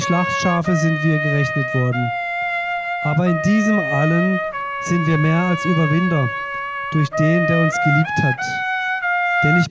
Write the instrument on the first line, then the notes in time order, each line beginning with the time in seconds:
trumpet
0.00 C#5
0.64 D#5
1.92 F5
3.25 D#5
4.52 C#5
7.11 D#5
7.72 F5
8.04 G#5
8.37 F#5
9.01 F5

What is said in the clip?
Schlachtschafe sind wir gerechnet worden. Aber in diesem allen sind wir mehr als Überwinder durch den, der uns geliebt hat. Denn ich